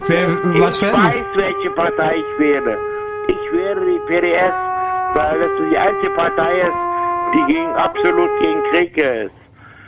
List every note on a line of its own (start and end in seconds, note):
0.00 1.76 G4
1.76 4.41 G#4
4.41 5.29 F#4
5.29 6.61 G4
6.61 7.50 F4
7.50 7.94 E4
7.94 8.82 G#4